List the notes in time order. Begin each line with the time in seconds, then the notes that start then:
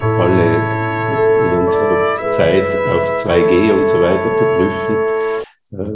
0.00 A2 E4 A4 C#5
1.10 A3
1.65 D5
2.17 G#3 B4 E5
3.25 A3 A4 C#5